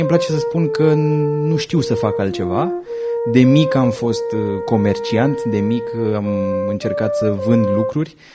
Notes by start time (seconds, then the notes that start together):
0.00 C5
0.29 A#4
0.53 A4
1.70 A#4
2.26 F4
2.86 A#4
3.40 C5
3.96 A#4
6.23 C5
6.81 D5
7.36 C5